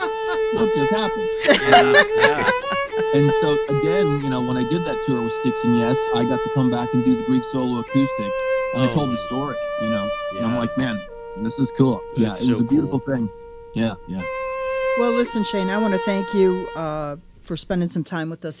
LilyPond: \new Staff \with { instrumentName = "violin" } { \time 4/4 \tempo 4 = 114 a'2. gis'4 | a'8 b'8 cis''8 a'4. gis'4 | a'1~ | a'2. c''4~ |
c''4 d''2.~ | d''4 ais'2.~ | ais'2. c''4~ | c''4 ais'2. | }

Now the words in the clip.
Holy, what just happened? yeah. Yeah. And so again, you know, when I did that tour with Styx and Yes, I got to come back and do the Greek solo acoustic, and I Oh told the story. You know, and I'm like, man, this is cool. yeah, That's it was a beautiful thing. Yeah, yeah. Well, listen, Shane, I want to thank you uh, for spending some time with us